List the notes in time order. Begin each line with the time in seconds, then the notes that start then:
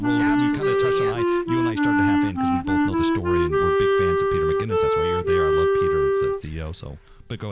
0.00 D4
0.59 G4
1.14 F4
1.45 E4
1.73 D4
2.32 C4
2.64 D4
2.89 E4
3.21 F4
3.49 G4
4.67 A4
5.24 G4